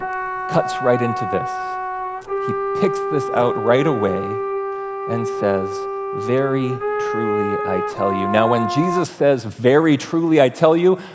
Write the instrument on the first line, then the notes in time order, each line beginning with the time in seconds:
trombone
0.00 F#4
2.27 G4
6.80 G#4
7.94 F4